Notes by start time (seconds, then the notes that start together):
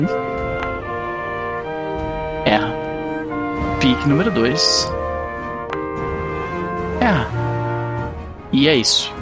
0.00 A3 C4 C5 F5
0.81 A#3 F4 A#4 D5
1.63 D#3 D#4 G5
2.47 D#4
3.27 D4 F4 F5
4.07 G3 G4 D#5
4.46 A3 F4 C5
4.87 A#3 D5
5.29 A#4
5.68 D#3 G4 C5
6.49 F3 F4 A4
6.92 D#4
7.28 A#2 D4 F4 A#4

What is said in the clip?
Um. Erra. Pique número 2. Erra. E é isso.